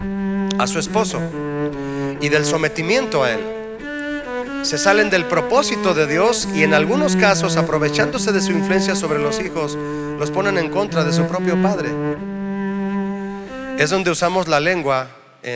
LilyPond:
\new Staff \with { instrumentName = "cello" } { \time 4/4 \tempo 4 = 138 g2 fis8 e8 d4 | cis4 d4 a2~ | a8. d'4 b8 cis'8 d'4 b16~ | b8. gis4 a4 g4 fis16~ |
fis8. e4 d4 g4~ g16~ | g8. a4 d2~ d16~ | d4 e4 fis4 d4 | g2. c'4 | }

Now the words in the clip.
a su esposo y del sometimiento a él. Se salen del propósito de Dios y en algunos casos, aprovechándose de su influencia sobre los hijos, los ponen en contra de su propio padre. Es donde usamos la lengua